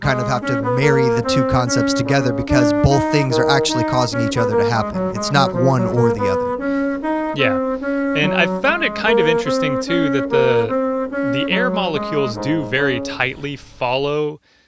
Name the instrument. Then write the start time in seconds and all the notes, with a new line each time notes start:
bassoon
0.01 G#3
0.41 C#4
0.63 B3
0.81 A#3
1.23 C4
1.65 C#4
2.04 C#3
2.48 D4
2.89 D#4
3.28 D#3
3.68 D#4
4.12 C#4
4.35 B3
4.50 A#3
4.72 G#3
4.93 F#3
5.14 G#3
5.33 F#3
5.53 F3
5.77 F#3
5.94 A#3
6.17 B3
6.58 C#4
7.02 D#4
7.37 C4
7.80 C#4
8.21 F#3
8.63 G#3
9.05 A#3
9.44 C4
9.86 C#4
10.29 A#3
10.67 C4
11.11 C#4
11.50 F#3
11.93 G#3
12.34 G#2
12.75 C#3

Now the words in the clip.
kind of have to marry the two concepts together because both things are actually causing each other to happen. It's not one or the other. Yeah. And I found it kind of interesting too that the the air molecules do very tightly follow